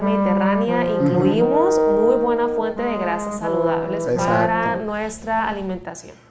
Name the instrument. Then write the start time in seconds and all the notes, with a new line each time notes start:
bassoon
0.00 G3
0.66 F3
1.36 D#3
2.75 G#3
3.40 E3
4.14 F3